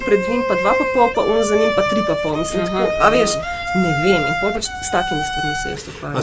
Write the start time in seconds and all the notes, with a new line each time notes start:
0.00 C5
1.14 D5
2.33 D#5
3.42 F5
4.64 F#5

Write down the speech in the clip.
pred njim pa 2,5, pa un za njim pa 3,5. Mislim, Aha, tako, a veš, ne vem. In pol pač s takimi stvarmi se jaz A ukvarjam.